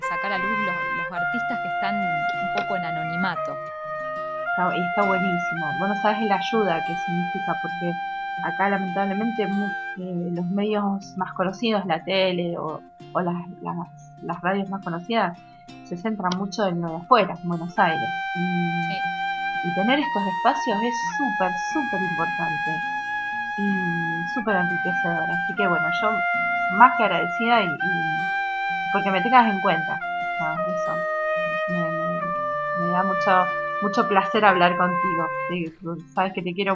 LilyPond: \new Staff \with { instrumentName = "trumpet" } { \time 4/4 \tempo 4 = 54 c''4 f''2 dis''4 | f''4 g''2.~ | g''4 f''2.~ | f''1 |
g''2 ais''4 gis''4~ | gis''2 g''4 f''4~ | f''4 g''2 f''8 dis''8~ | dis''4 d''2 c''4 | }